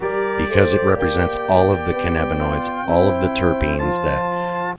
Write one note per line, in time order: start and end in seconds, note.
0.00 0.48 G3
0.00 2.36 G4
0.00 0.48 A#4
0.00 0.97 D5
0.48 0.95 A3
0.48 0.92 C5
0.92 1.89 A#3
0.92 2.83 D5
0.92 3.78 G5
1.89 2.83 B3
2.39 2.87 F4
2.83 3.78 C4
2.83 3.80 E4
2.83 4.74 C5
3.78 4.76 F3
3.78 4.75 F4
3.78 4.73 A5